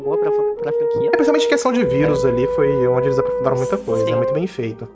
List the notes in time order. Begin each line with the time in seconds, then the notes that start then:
0.00 G#4
0.57 A#4
1.67 B4
3.87 C5